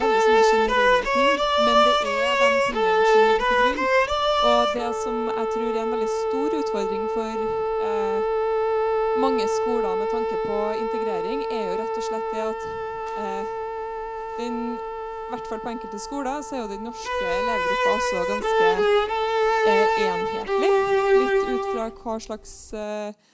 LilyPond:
\new Staff \with { instrumentName = "violin" } { \time 4/4 \tempo 4 = 88 a'4 b'8 cis''8 d''4 cis''4 | a'4 b'8 c''8 d''4 a'4~ | a'1~ | a'1~ |
a'1~ | a'1~ | a'4 b'2 a'8 gis'8 | a'2 g'2 | }